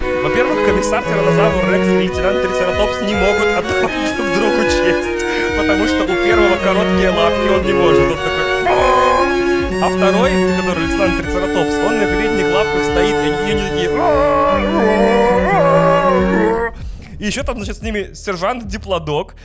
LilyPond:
<<
  \new Staff \with { instrumentName = "violin" } { \time 4/4 \tempo 4 = 116 b'2 cis''2 | dis''2 f''4 fis''8 gis''8~ | gis''2 fis''4.~ fis''16 f''16~ | f''8. dis''2 cis''4 fis''16~ |
fis''8. gis''2 ais''8 gis''8 ais''16~ | ais''16 a''8 gis''4 fis''2~ fis''16~ | fis''1 | d''2 cis''2 | }
  \new Staff \with { instrumentName = "violin" } { \time 4/4 fis'4 gis'8 b'4. ais'4 | b'2. cis''8 dis''8 | cis''8 b'4~ b'16 ais'4. c''8 cis''16~ | cis''4.~ cis''16 c''4 gis'4 cis''16~ |
cis''8. dis''4 cis''2~ cis''16~ | cis''4.~ cis''16 a'2~ a'16~ | a'1 | b'2. ais'4 | }
  \new Staff \with { instrumentName = "viola" } { \time 4/4 dis'2 gis'4 fis'4~ | fis'2 gis'4 fis'8 dis'8 | f'2~ f'8. dis'4 f'16~ | f'8. ais'4 gis'8 fis'8 f'4 fis'16~ |
fis'4.~ fis'16 f'4 fis'4~ fis'16~ | fis'8. e'4 d'2~ d'16~ | d'1~ | d'2 g'4 fis'8 e'8 | }
  \new Staff \with { instrumentName = "cello" } { \time 4/4 b8 ais8 gis4 e4 fis4 | b2 ais8 gis8 ais8 c'8 | cis'4 d'8. dis'2 ais16~ | ais16 gis8 fis4 gis4 cis4 ais16~ |
ais8. b4 cis'4 fis4~ fis16~ | fis8. cis'4 d'2 d16~ | d1 | g4. fis8 e4 fis4 | }
>>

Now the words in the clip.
Во-первых, комиссар Тиранозавр Рекс и лейтенант Трицератопс не могут отдавать друг другу честь, потому что у первого короткие лапки он не может, он такой... А второй, который лейтенант Трицератопс, он на передних лапках стоит, и они, и они такие... И еще там, значит, с ними сержант Диплодок.